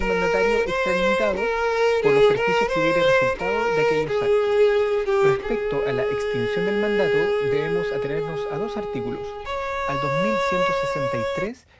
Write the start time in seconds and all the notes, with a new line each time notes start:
0.00 A#4
0.66 C5
1.36 A#4
2.02 G#4
2.36 A#4
2.68 C5
3.39 A#4
4.07 G#4
5.05 G4
5.43 G#4
9.45 C#5